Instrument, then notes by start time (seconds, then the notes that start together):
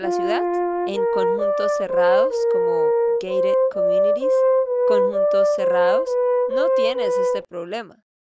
horn
0.01 F4
0.93 A#4
1.38 D5
1.87 C5
2.30 A#4
3.26 C5
3.73 D5
4.19 C5
4.66 B4
5.12 D5
5.58 C5
6.05 B4
6.49 C5
6.93 B4